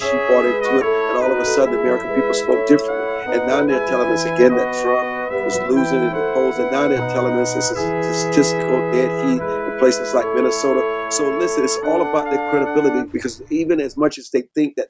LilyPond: <<
  \new Staff \with { instrumentName = "trumpet" } { \time 4/4 \tempo 4 = 147 e''4. dis''8 cis''4 b'4 | e''2. fis''4~ | fis''4 gis''2 dis''4~ | dis''4 e''4 g''4 fis''4~ |
fis''2. e''4~ | e''2. b'4~ | b'4 cis''2.~ | cis''4 fis''4 f''4 fis''4 | }
  \new Staff \with { instrumentName = "horn" } { \time 4/4 cis''4 b'4 a'4 fis'4 | gis'8 a'8 b'4 cis''2 | b'1~ | b'2. c''4 |
b'1~ | b'1~ | b'4 a'2.~ | a'1 | }
  \new Staff \with { instrumentName = "trombone" } { \time 4/4 gis'4. fis'8 e'4 dis'4 | e'1 | dis'4 e'2 fis'4~ | fis'4 b4 e'2~ |
e'4 dis'2 gis'4~ | gis'2. e'4~ | e'1~ | e'4 d'2. | }
  \new Staff \with { instrumentName = "tuba" } { \time 4/4 cis'4 gis4 a4 b8 a8 | gis8 fis8 gis4 a2 | b8 a8 gis8 fis8 e4 b4~ | b4 g8 fis8 e4 a4 |
b4 b,2 e4~ | e2. gis4~ | gis4 a2.~ | a4 d'2. | }
>>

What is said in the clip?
She bought into it, and all of a sudden, the American people spoke differently. And now they're telling us again that Trump is losing in the polls, and now they're telling us it's a statistical dead heat in places like Minnesota. So listen, it's all about their credibility because even as much as they think that